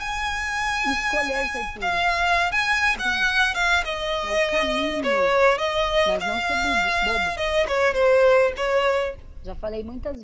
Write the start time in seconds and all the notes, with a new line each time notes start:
0.00 G#5
1.81 F5
2.51 G#5
2.99 F#5
3.54 F5
3.84 D#5
5.03 C#5
5.58 D#5
6.20 F5
7.37 D#5
7.67 C#5
7.94 C5
8.56 C#5